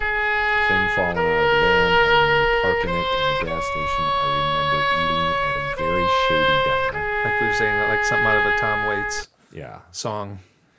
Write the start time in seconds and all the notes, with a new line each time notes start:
0.00 G#4
1.15 A#4
2.86 C5
3.46 C#5
5.76 C5
6.92 G#4